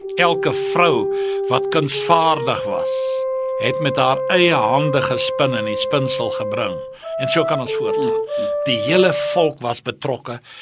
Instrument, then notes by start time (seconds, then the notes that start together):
horn
0.00 G4
1.91 G#4
2.21 A#4
2.53 C5
7.02 E5
7.65 A4
8.27 D5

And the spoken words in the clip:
Elke vrou wat kunsvaardig was, het met haar eie hande gespin en die spinsel gebring. En so kan ons voortgaan. Die hele volk was betrokke